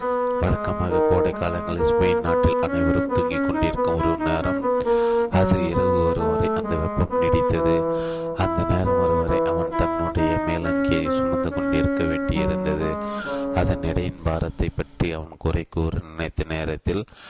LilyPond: \new Staff \with { instrumentName = "bassoon" } { \time 4/4 \tempo 4 = 136 b4 gis4 dis4 gis4 | ais4 b4 cis'4 b8 cis'8 | dis'8 b8 e'8 dis'8 cis'8 b8 ais4 | fis4 b4 a4 gis4 |
b4 e2 e'4 | b4 e4 e'4 dis'4 | cis'4 c'4 cis'2 | fis4 gis4 cis2 | }